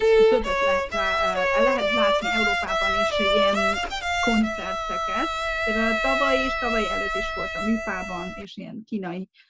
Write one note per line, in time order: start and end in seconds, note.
0.00 0.41 A4
0.44 0.88 C#5
0.91 1.35 E5
1.35 1.78 C#5
1.78 2.21 D5
2.21 2.66 F5
2.68 3.11 E5
3.11 3.54 D5
3.54 3.74 E5
3.74 3.85 F5
3.90 4.01 G5
4.01 4.43 F5
4.43 8.43 E5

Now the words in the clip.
többet lehet, lehet látni Európában is ilyen koncerteket. Például tavaly és tavaly előtt is volt a műpában, és ilyen kínai